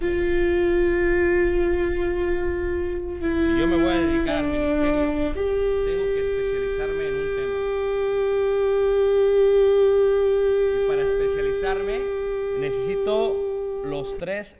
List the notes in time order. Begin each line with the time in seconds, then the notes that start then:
0.00 F4
3.21 E4
4.27 D4
5.35 G4